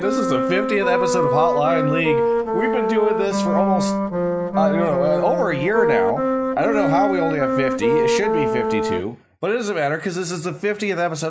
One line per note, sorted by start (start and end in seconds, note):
0.00 0.79 C4
0.79 1.61 B3
1.62 2.03 C4
2.03 2.44 A#3
2.44 3.27 A3
3.29 4.10 G3
4.10 4.51 F3
4.52 4.89 G3
4.89 5.71 F3
5.72 6.13 A#3
6.15 6.56 C4
6.58 7.37 C#4
7.37 7.78 C4
7.80 8.20 A#3
8.20 9.00 A3